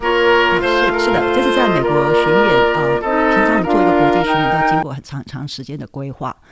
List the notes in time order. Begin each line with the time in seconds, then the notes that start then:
0.00 A#3 F4 A#4 C#5
0.59 A3 C5 F5
0.92 A#4
1.21 C5
1.54 D#5
1.81 A#3 A#4 D5
3.01 C4 D#4 A4 D#5
3.62 D4 F4 A#4 F5
4.22 D#4 G5